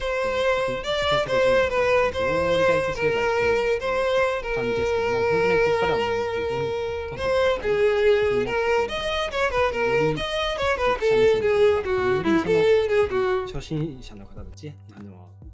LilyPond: \new Staff \with { instrumentName = "violin" } { \time 4/4 \tempo 4 = 142 c''2 d''4 c''4 | b'4 c''2 ais'4~ | ais'4 c''4. ais'4.~ | ais'1~ |
ais'4 c''4 gis'2 | ais'4 dis''4 cis''8 b'8 ais'4 | dis''4 cis''8 b'8 a'4 gis'4 | fis'4 e'8 a'4 gis'8 fis'4 | }